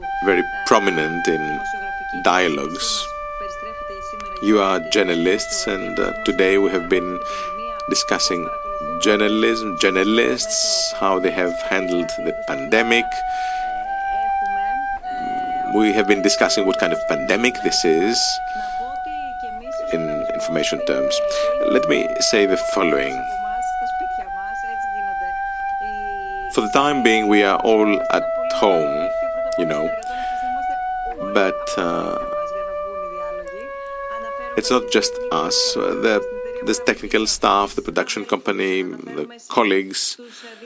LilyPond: \new Staff \with { instrumentName = "flute" } { \time 4/4 \tempo 4 = 52 g''2 d''2 | e''2 d''2~ | d''4 e''2 fis''4 | g''4 fis''4 e''4 fis''4~ |
fis''4 e''4 d''4 e''4 | fis''4 g''2 fis''4 | e''2 fis''4 d''4~ | d''4 cis''4 b'2 | }